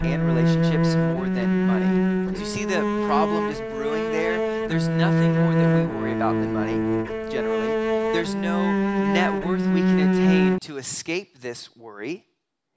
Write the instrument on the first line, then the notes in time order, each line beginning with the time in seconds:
cello
0.00 E3
1.16 F#3
2.38 G#3
3.52 A3
4.71 E3
5.88 A2
7.07 A3
8.24 G3
9.44 F#3